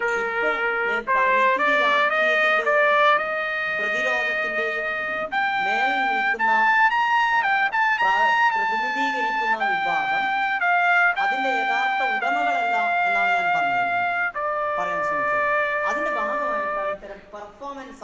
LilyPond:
\new Staff \with { instrumentName = "trumpet" } { \time 4/4 \tempo 4 = 113 ais'2 c''4 d''4 | dis''4 d''4 dis''2~ | dis''2 g''2 | a''4 ais''4 g''8 a''8 ais''4 |
a''2 g''2 | f''4 g''2 f''4~ | f''2. d''4~ | d''1 | }